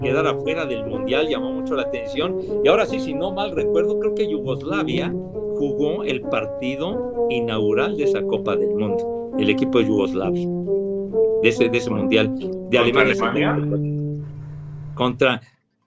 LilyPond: \new Staff \with { instrumentName = "tuba" } { \time 4/4 \tempo 4 = 135 cis4 cis'4 c'8 ais8 c'4 | cis'4 fis8 gis8 ais8 c'8 cis'4 | gis2 cis8 dis8 f8 fis8 | gis2 cis'4. b8 |
ais4 gis4 g4 gis4 | ais4 c'2 f4 | g4 a4 b4 c'4 | fis4 g4 d2 | }